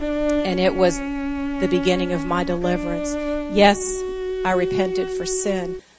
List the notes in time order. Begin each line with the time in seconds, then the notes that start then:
0.00 D4
0.48 C#4
2.62 D4
3.70 F#4